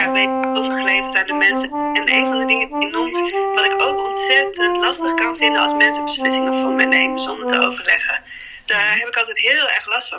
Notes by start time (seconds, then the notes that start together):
0.00 C4
1.26 D4
1.47 C4
1.68 D4
2.06 C4
2.68 D4
2.90 E4
3.09 F4
3.29 G4
4.52 F4
4.95 E4
5.37 D4
6.15 C4
7.38 B3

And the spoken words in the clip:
ja, ben je overgeleverd aan de mensen en een van de dingen die je noemt, wat ik ook ontzettend lastig kan vinden als mensen beslissingen voor mij nemen zonder te overleggen. Daar heb ik altijd heel erg last van.